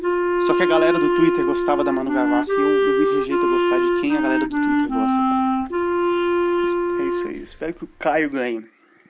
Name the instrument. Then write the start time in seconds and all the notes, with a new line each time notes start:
clarinet
0.00 F4
2.05 D4
2.45 G4
3.28 F4
4.06 D#4
4.49 D4
4.86 C4
5.69 F4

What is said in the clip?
Só que a galera do Twitter gostava da Manu Gavassi e eu, eu me rejeito a gostar de quem a galera do Twitter gosta, cara. É isso aí. Espero que o Caio ganhe.